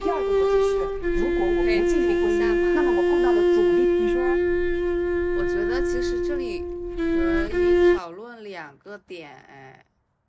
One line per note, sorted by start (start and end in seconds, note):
0.00 1.00 G4
1.01 6.97 F4
6.97 7.47 E4
7.52 7.98 F4